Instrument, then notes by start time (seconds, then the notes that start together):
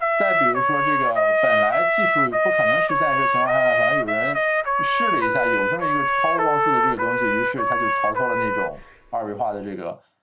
trumpet
0.00 E5
0.54 C#5
1.14 D#5
1.71 E5
2.31 D#5
2.88 C#5
3.46 D#5
4.07 E5
4.34 D#5
4.64 C#5
5.20 B4
5.80 C#5
6.38 A4
6.97 B4
7.57 C#5
8.14 B4